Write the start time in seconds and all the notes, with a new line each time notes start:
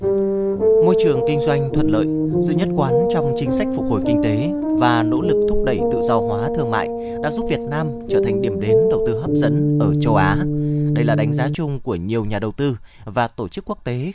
0.01 G3
0.59 A3
1.14 A#3
1.72 D#3
2.32 F3
2.87 A#3
3.45 C4
4.04 D4
4.62 D#4
5.22 G#3
5.77 A#3
8.08 G3
8.66 A3
9.25 D3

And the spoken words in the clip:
Môi trường kinh doanh thuận lợi, sự nhất quán trong chính sách phục hồi kinh tế và nỗ lực thúc đẩy tự do hóa thương mại đã giúp Việt Nam trở thành điểm đến đầu tư hấp dẫn ở châu Á. Đây là đánh giá chung của nhiều nhà đầu tư và tổ chức quốc tế